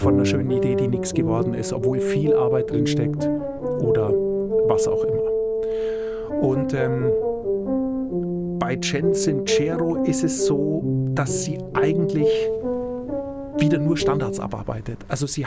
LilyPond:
\new Staff \with { instrumentName = "tuba" } { \time 4/4 \tempo 4 = 133 g,4 g4 fis8 e8 fis4 | g4 a4 d4 d'8 cis'8 | b8 a8 g4 a2~ | a2 d'8 c'8 ais8 a8 |
ais8 g8 c'4 f2 | g4 a8 b8 c'4 g4 | c4 fis4 g4 a4 | b4 cis'4 d'4 g4 | }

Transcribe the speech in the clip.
von einer schönen Idee, die nichts geworden ist, obwohl viel Arbeit drin steckt oder was auch immer. Und ähm, bei Chen Sincero ist es so, dass sie eigentlich wieder nur Standards abarbeitet. Also sie